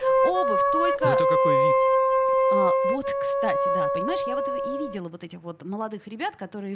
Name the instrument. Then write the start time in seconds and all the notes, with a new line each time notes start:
saxophone
0.00 C5
0.31 C#5
0.99 C5
2.99 C#5